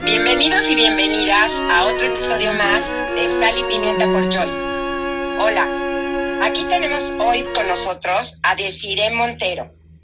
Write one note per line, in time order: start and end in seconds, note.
0.00 0.43 D4
0.00 0.44 F4
0.00 1.32 A#4
0.00 0.44 F5
0.43 1.51 D#4
0.43 1.31 D#4
0.43 1.09 G5
1.09 1.31 F#5
1.31 2.61 F#4
1.31 2.62 D#5
1.31 1.86 A#5
1.51 1.73 C#4
1.77 1.96 B3
1.86 1.96 B5
1.96 2.18 A#3
1.96 2.18 A#5
2.18 2.40 B3
2.18 3.49 G#5
2.42 2.63 G#3
2.61 2.85 C#4
2.61 2.83 F4
2.61 7.87 C#5
2.83 3.07 B3
2.83 3.05 D#4
3.07 3.29 A#3
3.07 3.51 F4
3.29 3.50 B3
3.49 3.72 A#3
3.49 4.38 F#4
3.49 4.36 A#5
3.72 3.94 G#3
3.96 4.40 F#3
4.39 7.46 C#4
4.39 7.87 F4
4.39 7.45 G#5
7.45 7.87 A#3
7.45 7.87 A#5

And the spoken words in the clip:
Bienvenidos y bienvenidas a otro episodio más de Sal y Pimienta por Joy. Hola, aquí tenemos hoy con nosotros a Desiree Montero.